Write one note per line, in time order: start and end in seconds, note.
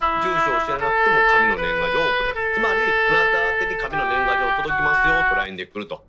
0.00 0.78 E4
0.80 1.57 A4
1.57 2.34 B4
2.34 3.90 A4
3.91 4.67 G4
4.67 5.45 F#4